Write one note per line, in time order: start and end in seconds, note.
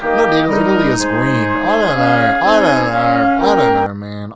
0.00 0.46 D#3
0.00 0.48 A#3
0.00 0.48 G4
0.00 0.98 D#5
0.46 0.95 G3
0.46 1.93 D#4
0.46 0.98 A#4
0.98 1.92 G#3
0.98 3.38 G#4
0.98 1.95 C5
1.92 2.41 C#4
1.92 2.41 F5
2.41 2.91 C4
2.41 2.89 D#4
2.41 2.89 G#5
2.89 3.86 C#4
2.89 3.39 C#4
2.89 3.40 F5
3.38 3.86 A#3
3.38 3.86 A#4
3.38 3.86 G5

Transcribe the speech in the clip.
Not Italy, Italy is green. I don't know. I don't know. I don't know, man.